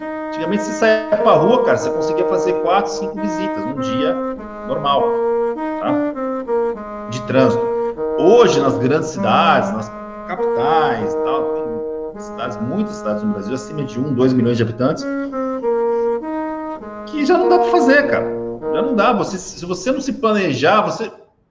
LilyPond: \new Staff \with { instrumentName = "bassoon" } { \time 4/4 \tempo 4 = 100 dis'2 ais4 dis4~ | dis4~ dis16 dis'4 c'4 gis8.~ | gis16 ais4 dis'8 d'8 c'8 ais8 gis8.~ | gis16 ais4 dis2 g8.~ |
g16 gis4 ais4 dis4.~ dis16~ | dis16 gis2.~ gis8.~ | gis4 cis'8 c'8 ais4 dis'4 | gis4 ais4 ais,4 dis4 | }